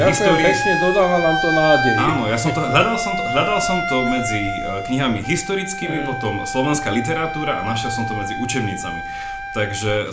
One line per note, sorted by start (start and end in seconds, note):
0.00 1.02 G#5
1.02 2.07 G5
2.08 5.22 F5
5.22 9.95 G5